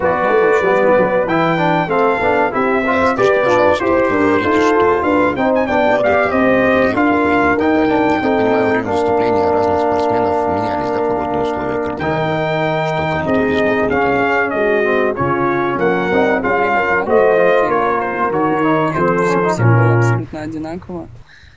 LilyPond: <<
  \new Staff \with { instrumentName = "trumpet" } { \time 4/4 \tempo 4 = 95 d''2 g''4 f''4 | e''4 d''4 c''2 | f''8 g''16 gis''16 g''8 f''8 dis''4 f''4 | g''2 f''2~ |
f''2. g''4~ | g''4 dis''4 f''4 dis''4 | cis''4 fis''4 f''4 dis''4 | cis''8 c''8 cis''4 c''4 ais'4 | }
  \new Staff \with { instrumentName = "horn" } { \time 4/4 b'2. a'4 | g'8 c''8 b'4 c''8 ais'8 a'4 | b'8 c''8 d''4 c''4 ais'4~ | ais'4 a'4 ais'2~ |
ais'1~ | ais'4 gis'2 fis'4 | f'4 ais'4 gis'8 ais'8 c''4 | ais'2 a'4 f'4 | }
  \new Staff \with { instrumentName = "trombone" } { \time 4/4 fis'4 b4 e'8 d'8 c'8 d'8 | e'8 f'8 g'8 d'8 g'4 f'4~ | f'8 dis'8 d'8 g'4. f'4 | dis'8 d'8 dis'4 d'2~ |
d'2. dis'4~ | dis'2 cis'4. c'8 | cis'4. dis'8 f'4 fis'8 f'8~ | f'4 fis'8 dis'8 c'8 cis'16 dis'16 cis'4 | }
  \new Staff \with { instrumentName = "tuba" } { \time 4/4 b8 a8 g8 fis8 e4 a8 b8 | c'4 g'8 f'8 e'8 d'8 dis'8 f'8 | d'8 c'8 b4 c'4 d'4 | dis'4 c'4 ais2~ |
ais2. dis4~ | dis4 c'4 cis'4 gis4 | cis4 ais8 c'8 cis'4 a4 | ais4 dis4 f4 ais,4 | }
>>